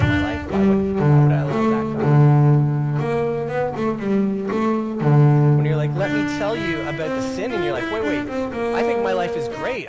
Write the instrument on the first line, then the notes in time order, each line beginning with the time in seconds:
double bass
0.00 D4
0.50 G3
0.99 D3
1.51 A3
2.02 D3
2.99 A#3
3.48 B3
3.76 A3
3.99 G3
4.51 A3
5.00 D3
6.02 D4
6.52 E4
7.01 C4
7.49 F4
7.76 E4
8.02 D4
8.27 C4
8.52 A#3
9.52 D#4